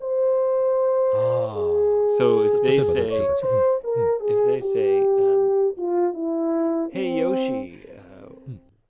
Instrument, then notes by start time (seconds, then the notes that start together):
horn
0.00 C5
1.52 G#4
3.08 C#5
3.41 C5
3.83 A#4
4.20 G#4
4.60 G4
5.77 F4
6.13 E4
6.92 C4